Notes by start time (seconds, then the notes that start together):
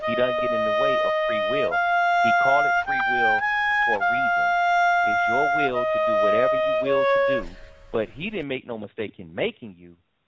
0.00 D#5
1.70 F5
2.85 G5
3.39 G#5
3.99 F5
5.71 D#5
6.85 C#5